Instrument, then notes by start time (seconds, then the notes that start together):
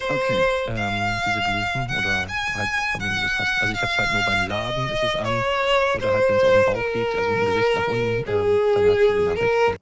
violin
0.00 C5
0.76 F5
1.88 F#5
2.28 G#5
2.99 F#5
3.74 F5
4.49 D#5
5.24 C#5
6.00 C5
6.74 A#4
8.26 G#4
9.35 A#4